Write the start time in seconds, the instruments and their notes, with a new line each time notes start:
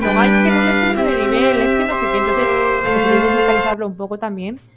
0.00 double bass G3, viola D4, trumpet B4, violin G5
0.48 violin F5
0.94 viola C4, double bass C4, trumpet G4, violin E5
1.89 viola G4, trumpet C5
2.38 double bass A#3
2.84 double bass A3, viola A4, violin F5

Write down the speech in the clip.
Luego, es que no me he subido de nivel, es que no sé qué. Entonces decidimos mecanizarlo un poco también